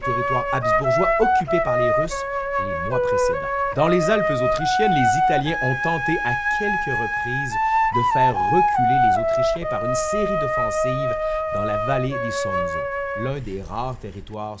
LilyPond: \new Staff \with { instrumentName = "flute" } { \time 4/4 \tempo 4 = 144 cis''4. dis''8 e''4 fis''8 e''8 | dis''4 cis''2 b'4 | cis''4 dis''2 fis''4~ | fis''4 gis''2.~ |
gis''2 a''4 b''8 a''8 | gis''4 fis''4 e''4 dis''4~ | dis''1~ | dis''4 cis''2. | }